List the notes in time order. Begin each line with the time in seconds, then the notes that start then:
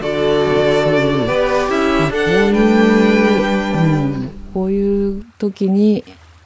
0.00 D3 F#4 A4 D5
1.26 B3 G4 B4
1.69 C#4 E4 E5
2.09 D4 A4 F#5
2.52 G3 B4 G5